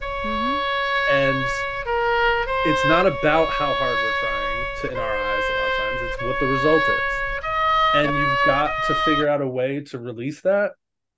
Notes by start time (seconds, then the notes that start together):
0.00 C#5
1.85 A#4
2.46 C5
3.05 C#5
4.93 C5
6.17 C#5
7.42 D#5
8.02 C#5
8.65 D#5